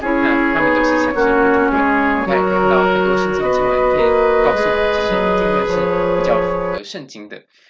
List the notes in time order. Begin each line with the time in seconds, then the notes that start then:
0.00 C#4 E4 G#4 C#5
0.56 B3 D#4
1.14 A#3 C#4 F#4
1.71 G#3 G#4
2.25 F#3 F#4 A#4
3.38 B3 B4 D#5
3.97 A#3
4.53 G#3 G#4
5.09 F#3
5.67 F3 C#5